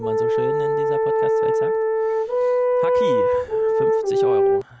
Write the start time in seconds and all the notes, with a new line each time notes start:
0.00 A4
2.28 B4
3.48 A4
4.03 G4